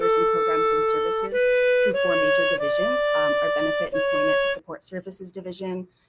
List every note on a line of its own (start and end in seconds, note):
0.00 1.30 A4
1.31 1.93 B4
1.93 2.58 C#5
2.58 3.89 D5
3.92 4.57 C#5